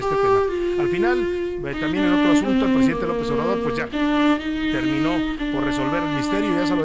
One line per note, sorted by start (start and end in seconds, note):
0.00 0.48 G4
0.48 1.70 F4
1.73 1.95 D#4
1.95 2.43 D4
2.43 2.90 C4
2.90 3.88 A#3
3.92 4.39 D4
4.39 5.36 D#4
5.38 6.83 D4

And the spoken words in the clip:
este tema? Al final, eh, también en otro asunto, el presidente López Obrador, pues ya terminó por resolver el misterio. Ya se lo